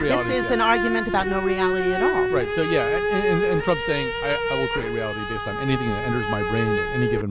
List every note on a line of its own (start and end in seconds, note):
0.00 1.19 F4
1.21 2.41 F#4
2.41 3.60 G#4
3.60 4.80 A#4
4.80 7.20 G#4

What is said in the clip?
realities, this is yeah. an argument about no reality at all. Right. So yeah, and, and, and Trump saying I, I will create reality based on anything that enters my brain at any given